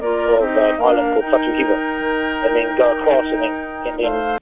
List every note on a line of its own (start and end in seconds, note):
0.00 0.37 A#3
0.00 0.41 F4
0.00 0.40 A#4
0.00 0.41 D5
0.37 0.77 C4
0.37 0.81 D#4
0.37 0.78 G4
0.37 0.80 D#5
0.77 1.17 A#3
0.77 1.20 D4
0.77 3.98 A#4
0.77 1.19 F5
1.19 4.38 D#4
1.19 2.00 D#4
1.19 3.99 G5
2.00 3.20 D#3
3.23 4.01 D#4
4.01 4.38 A3
4.01 4.38 C5
4.01 4.38 F5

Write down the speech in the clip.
of an island called Fatuhiva, and then go across, and then and then